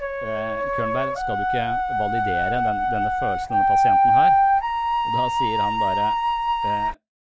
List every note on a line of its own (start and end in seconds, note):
0.00 1.15 C#5
1.15 3.46 F#5
3.47 4.60 G5
4.60 6.91 A#5